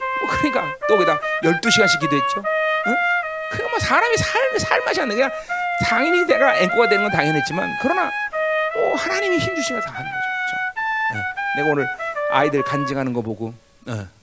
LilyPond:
\new Staff \with { instrumentName = "trumpet" } { \time 4/4 \tempo 4 = 148 c''2 d''4 dis''8 g''8 | f''4 cis''4 dis''4 f''4 | dis''1~ | dis''4. f''2 dis''8~ |
dis''8 f''4 g''4 gis''4.~ | gis''8 dis''4 e''2~ e''8~ | e''8 fis''16 g''16 fis''4. a''4 fis''8 | g''4 fis''8 e''8 d''4 cis''4 | }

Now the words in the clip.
뭐 그러니까 또 거기다 12시간씩 기도했죠. 그러니까 뭐 사람이 살, 살 맛이 안 나. 그냥 당연히 내가 앵꼬가 되는 건 당연했지만 그러나 뭐 하나님이 힘 주시니까 다 하는 거죠. 그렇죠? 어. 내가 오늘 아이들 간증하는 거 보고 어.